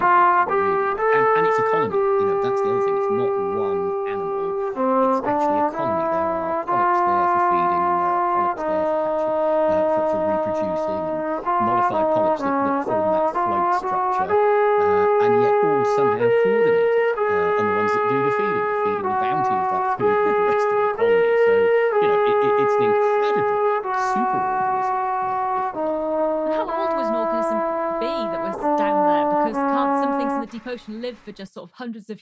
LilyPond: \new Staff \with { instrumentName = "trombone" } { \time 4/4 \tempo 4 = 63 f'8 g'8 a'4 g'2~ | g'4 c'8 d'8 e'4 f'4~ | f'4 dis'2. | f'8 dis'8 cis'8 dis'8 f'8 fis'8 gis'4~ |
gis'4 ais'4 gis'2 | fis'4 gis'4 ais'4 gis'4~ | gis'4 fis'2 dis'4 | e'2 d'4 cis'4 | }